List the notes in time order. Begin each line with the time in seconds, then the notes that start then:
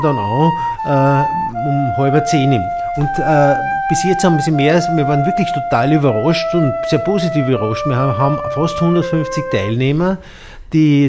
0.00 A#5
0.76 A5
1.53 F5
3.00 G5
4.51 F5
6.01 E5
7.51 D5
9.00 C5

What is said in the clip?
dann an äh, um halb zehn. Und äh, bis jetzt haben sie mehr, wir waren wirklich total überrascht und sehr positiv überrascht. Wir haben, haben fast 150 Teilnehmer, die